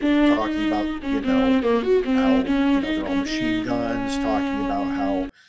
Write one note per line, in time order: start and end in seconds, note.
0.01 0.39 D4
0.39 1.00 D#4
1.02 1.22 C#4
1.23 1.63 C4
1.63 1.82 A#3
1.82 2.03 F#4
2.04 2.45 C4
2.45 2.82 C#4
2.82 3.03 D#4
3.06 3.25 C#4
3.25 3.66 D#4
3.67 5.29 C#4